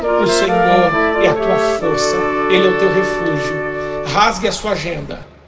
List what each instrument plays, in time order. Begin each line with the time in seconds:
0.00 bassoon A#3, clarinet F4, oboe A#4, flute D5
0.25 oboe C5, flute E5
0.45 bassoon A3, clarinet A#4, oboe D5, flute F5
0.67 bassoon G3
0.90 bassoon A3, clarinet E4, flute E5
1.12 clarinet F4, flute D5
1.34 clarinet G4, oboe C#5, flute E5
1.77 bassoon D3, clarinet F#4, oboe A4, flute D5